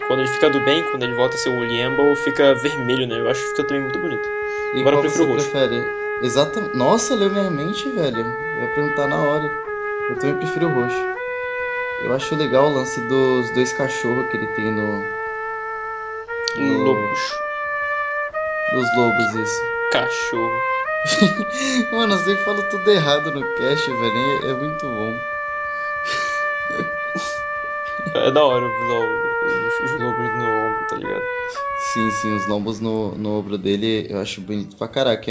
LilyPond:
\new Staff \with { instrumentName = "trumpet" } { \time 4/4 \tempo 4 = 59 gis'4 ais'2 gis'4~ | gis'1 | a'4. gis'8 fis'4 b'4 | a'1 |
ais'8 c''8 d''4 dis''8 f''8 ais'4 | c''8 dis''8 d''2 ais'8 c''8 | d''1 | c''8 ais'4 a'4 b'8 cis''4 | }